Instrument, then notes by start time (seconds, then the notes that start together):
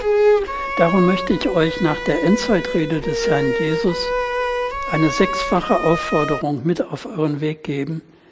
viola
0.00 G#4
0.46 C#5
1.29 B4
3.02 A#4
3.88 B4
4.71 C#5
5.61 D#5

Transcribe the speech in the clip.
Darum möchte ich euch nach der Endzeitrede des Herrn Jesus eine sechsfache Aufforderung mit auf euren Weg geben,